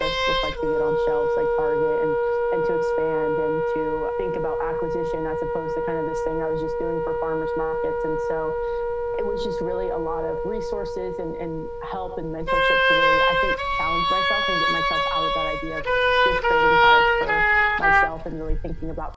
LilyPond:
\new Staff \with { instrumentName = "oboe" } { \time 4/4 \tempo 4 = 106 c''4 ais'2.~ | ais'1~ | ais'1~ | ais'1~ |
ais'1~ | ais'2 c''2 | cis''1 | b'4 ais'4. gis'4 g'8 | }